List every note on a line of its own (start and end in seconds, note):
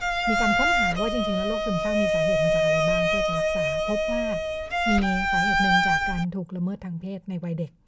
0.00 0.94 F5
0.95 4.70 D#5
4.70 5.01 F5
5.01 6.25 G5